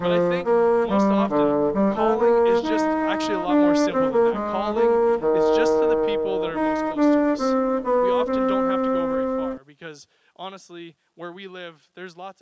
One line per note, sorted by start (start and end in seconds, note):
0.00 0.43 F3
0.44 0.87 A#3
0.89 1.28 G3
1.28 1.72 D3
1.74 1.94 G3
1.94 2.16 A3
2.19 2.61 A#3
2.61 3.47 D#4
3.47 3.91 D4
3.92 4.11 C4
4.11 4.32 A#3
4.32 4.74 G#3
4.74 5.18 A#3
5.20 6.51 D#3
6.54 6.95 D#4
6.95 7.38 D4
7.38 7.81 C4
7.83 8.25 B3
8.25 9.56 C4